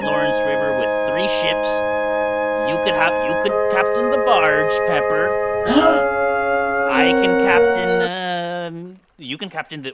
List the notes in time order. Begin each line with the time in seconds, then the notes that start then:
0.00 G#3 D#4 C5 G#5
3.48 G#4 D#5
5.78 C#4 C#5 F5
6.92 C4 A#4 F#5
7.51 A#3